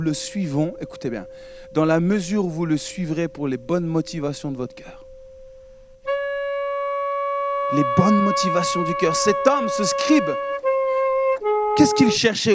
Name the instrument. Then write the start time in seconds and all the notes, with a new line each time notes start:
saxophone
0.00 C5
6.04 C#5
10.62 C5
11.40 G#4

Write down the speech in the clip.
le suivons, écoutez bien, dans la mesure où vous le suivrez pour les bonnes motivations de votre cœur. Les bonnes motivations du cœur. Cet homme, ce scribe, qu'est-ce qu'il cherchait